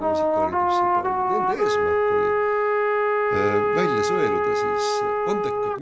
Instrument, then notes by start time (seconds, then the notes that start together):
trombone
0.00 D#4
0.51 F4
1.04 F#4
1.57 G#4